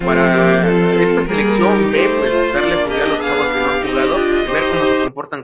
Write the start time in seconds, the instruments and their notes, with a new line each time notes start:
0.00 cello F3, viola A3, violin C4 F4
0.33 viola A#3, violin G4
0.62 viola C4, violin F4 A4
1.25 cello G3, viola A#3, violin G#4 A#4
1.59 viola D#4, violin G4
1.91 cello A3, violin C5
2.23 violin F4, viola F4
2.54 cello A#3, viola D4, violin D5
2.88 violin G4 D#5
3.17 cello B3, violin G#4 F5
3.52 violin G4
3.81 cello C4, viola D#4, violin D#5
4.14 cello D4, viola F4
4.45 cello D#4, viola G4, violin C5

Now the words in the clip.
para esta selección B, pues darle fogueo a los chavos que no han jugado y ver cómo se comportan